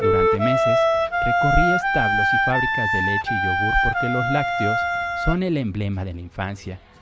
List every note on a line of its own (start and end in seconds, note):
0.00 0.36 A4
0.38 1.09 E5
1.10 1.81 F5
1.81 2.51 G5
2.51 3.23 A5
3.25 3.93 G5
3.93 5.36 F5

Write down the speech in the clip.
Durante meses, recorrí establos y fábricas de leche y yogur porque los lácteos son el emblema de la infancia,